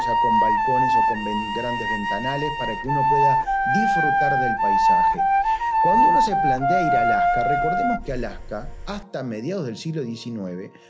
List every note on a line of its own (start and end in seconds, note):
0.00 0.57 A#5
0.57 1.14 A5
1.14 2.85 A#5
2.86 3.44 A5
3.45 4.57 G5
4.57 5.14 A5
5.17 5.43 G5
5.43 5.57 A5
5.58 5.71 A#5
5.71 6.29 A5
6.30 6.58 G5
6.59 8.02 F5